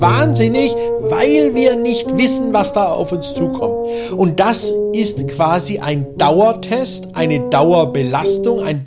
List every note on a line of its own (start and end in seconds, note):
0.00 0.49 A#2
0.53 1.01 A#3
1.01 1.52 A3
1.54 2.04 A#3
2.04 2.55 C4
2.58 3.34 C#4
3.35 3.58 C4
3.58 4.09 A#3
4.09 4.60 F#3
4.60 5.11 G#3
5.16 6.16 C#3
6.16 7.16 F#3
7.16 8.19 B3
8.21 8.72 G3